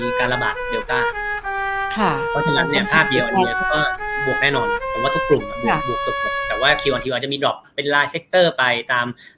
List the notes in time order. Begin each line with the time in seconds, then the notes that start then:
0.00 B4
0.30 G#4
0.55 B4
0.87 A#4
1.12 G#4
1.43 G4
1.98 A#4
2.82 G#4
3.41 F#4
3.98 G#4
4.52 A#4
4.79 C5
5.39 C#5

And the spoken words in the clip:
การระบาดเดลต้า เพราะฉะนั้นเนี่ยภาพ year on year ก็ บวกแน่นอนผมว่าทุกกลุ่มบวกบวกเกือบหมดแต่ว่า Q on Q อาจจะมี drop เป็นราย sector ไปตาม